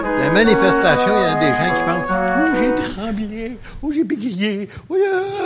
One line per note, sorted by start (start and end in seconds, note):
0.00 0.41 G#3
0.00 0.43 D#4
0.00 0.42 G#4
0.00 0.42 B4
0.42 0.86 A#3
0.42 0.87 C#4
0.42 1.25 F#4
0.42 0.83 C#5
0.83 1.27 B3
0.83 2.09 B3
0.83 1.65 D#5
1.26 1.65 G#3
1.26 2.07 G#4
1.65 2.07 E3
1.65 2.49 C#5
2.07 2.48 F#3
2.07 2.48 A#3
2.07 2.89 F#4
2.48 2.89 B2
2.48 2.89 D#4
2.48 2.92 B4